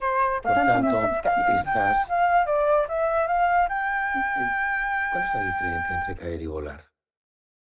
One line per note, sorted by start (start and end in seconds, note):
0.00 0.41 C5
0.44 0.81 F5
0.81 1.23 E5
1.23 1.64 F5
1.65 2.06 G5
2.08 2.46 F5
2.46 2.87 D5
2.88 3.27 E5
3.27 3.68 F5
3.68 6.15 G5